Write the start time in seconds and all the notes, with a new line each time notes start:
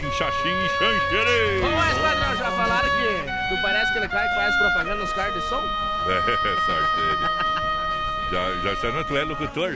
0.01 C#5
1.63 D#5
2.42 C#5
3.27 F#5
4.09 F5
4.84 D#5